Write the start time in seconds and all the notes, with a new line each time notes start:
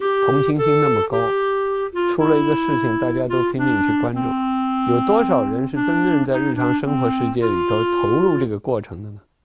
0.00 G4
0.56 A4
1.10 G4
1.92 F4
2.17 E4
3.27 F4
3.55 D4
4.12 C4
5.72 D4
6.29 D#4
6.54 D4
6.82 C4
7.39 F4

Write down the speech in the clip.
同情心那么高，出了一个事情大家都拼命去关注，有多少人是真正在日常生活世界里头投入这个过程的呢？